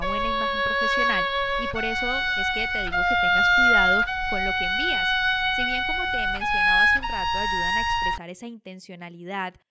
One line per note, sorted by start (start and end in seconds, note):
0.01 1.74 C#5
1.74 2.90 F#5
2.91 4.06 F5
4.06 6.39 F#5
6.40 6.98 G#5
7.02 8.18 A#5